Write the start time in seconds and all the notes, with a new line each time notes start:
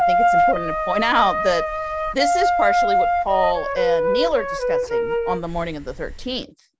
0.00 F5
0.52 D#5
2.17 F5
3.26 D#5
3.53 C#5
3.75 B4
4.33 C#5
4.59 B4
4.88 A#4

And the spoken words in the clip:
think it's important to point out that this is partially what paul and neil are discussing on the morning of the 13th